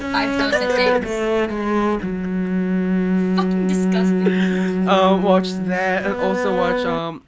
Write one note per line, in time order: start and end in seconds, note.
0.00 0.50 C#4
0.51 1.01 B3
1.04 1.49 A3
1.49 1.99 G#3
2.02 6.01 F#3
6.01 6.99 B3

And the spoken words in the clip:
five thousand eggs. fucking disgusting. Um, watch that and also watch um